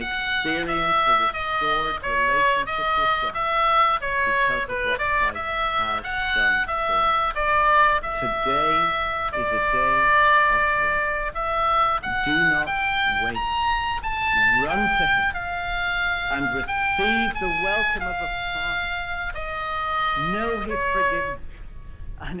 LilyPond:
\new Staff \with { instrumentName = "oboe" } { \time 4/4 \tempo 4 = 90 fis''4 e''4 dis''4 cis''4 | dis''4 e''4 cis''4 b'8 d''8 | e''4 fis''4 e''4 d''4 | e''2 d''2~ |
d''4 e''4 fis''4 g''4 | ais''4 a''4 g''4 f''4~ | f''4 g''4 gis''4 f''4~ | f''4 dis''2 cis''4 | }